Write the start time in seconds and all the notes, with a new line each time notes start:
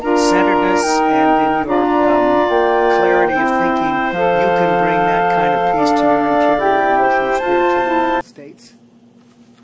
0.00 D4 F4 A#4 A#5
0.82 D#4 G5
1.65 D4 F4 D5 A#5
2.48 A#3 G5
3.28 E4 C5
3.34 C4
4.12 F3 A4 F5
5.76 D4 D5
6.57 E4 G4 G5
6.99 C5
7.39 F4 A5
7.83 E4